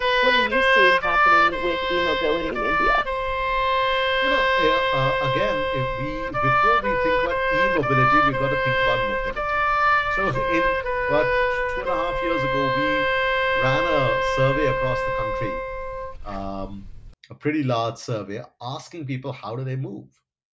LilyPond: \new Staff \with { instrumentName = "oboe" } { \time 4/4 \tempo 4 = 119 b'4 c''4 d''4 c''4~ | c''4 d''4 c''2~ | c''1~ | c''8 d''4 b'4 c''4 d''8~ |
d''8 c''2 d''4.~ | d''8 c''4 b'2 c''8~ | c''1~ | c''1 | }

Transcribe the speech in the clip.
what are you seeing happening with e-mobility in India? You know, uh, uh again, if we before we think about e-mobility, we've got to think about mobility. So, in about two and a half years ago, we ran a survey across the country, um, a pretty large survey, asking people how do they move.